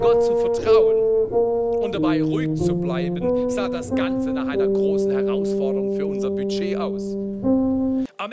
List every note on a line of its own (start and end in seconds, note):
0.00 0.63 A#3
0.64 1.28 A3
1.31 1.94 A#3
1.94 2.59 D#3
2.59 3.21 F3
3.21 3.85 B3
3.90 4.52 C4
4.52 7.42 G3
7.42 8.06 C4